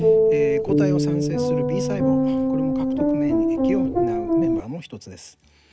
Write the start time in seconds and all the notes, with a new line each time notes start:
0.00 A3
0.68 D3
1.33 B3
1.98 C4
2.97 D4
3.29 E4
3.57 C4
3.95 F4
4.27 E4